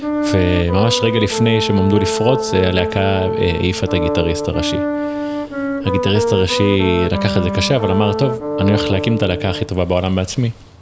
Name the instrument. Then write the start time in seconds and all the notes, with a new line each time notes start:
bassoon
0.00 D4
0.67 B3
1.29 A3
3.84 D3
4.51 D4
5.50 C#4
5.84 B3
6.13 A#3
6.47 B3
6.77 A3
7.10 G3
7.77 A3
8.38 D3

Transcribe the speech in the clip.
וממש רגע לפני שהם עמדו לפרוץ, הלהקה העיפה את הגיטריסט הראשי. הגיטריסט הראשי לקח את זה קשה, אבל אמר, טוב, אני הולך להקים את הלהקה הכי טובה בעולם בעצמי.